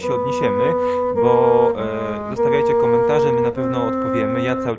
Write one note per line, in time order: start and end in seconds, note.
0.00 1.14 B3
1.14 1.73 A#3
1.77 2.35 G#3
2.35 3.53 A#3
3.53 4.70 C4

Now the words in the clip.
się odniesiemy, bo e, zostawiajcie komentarze, my na pewno odpowiemy. Ja cały